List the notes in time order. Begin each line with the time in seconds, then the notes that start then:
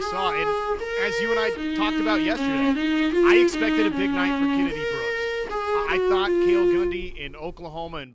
0.00 G#4
0.79 A#4
1.56 D#4
2.36 C#4
2.75 D#4
3.11 F4
3.52 D#4
3.91 C#4
4.70 A#4
5.49 G#4
5.89 F#4
6.24 F4